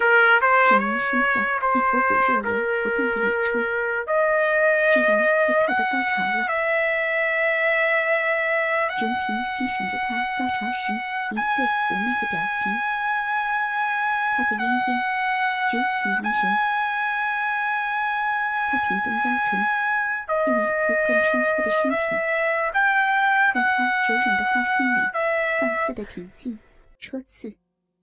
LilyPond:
\new Staff \with { instrumentName = "trumpet" } { \time 4/4 \tempo 4 = 74 ais'8 c''8 cis''4 c''4 ais'4~ | ais'4 dis''2 fis''4 | e''2. fis''4~ | fis''2 gis''2~ |
gis''2 fis''2 | gis''1~ | gis''4 dis''2 e''4 | g''4 fis''2 e''4 | }